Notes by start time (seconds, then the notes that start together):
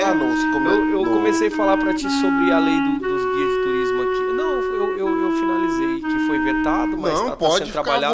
0.00 D#4
1.00 E4
1.49 D#4
2.00 C#4
3.00 F#4
5.03 E4
6.00 D#4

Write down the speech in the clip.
tá? No, come, eu, eu no... comecei a falar para ti sobre a lei do, dos guias de turismo aqui. Não, eu, eu, eu finalizei que foi vetado, mas não, tá, pode tá sendo ficar trabalhado.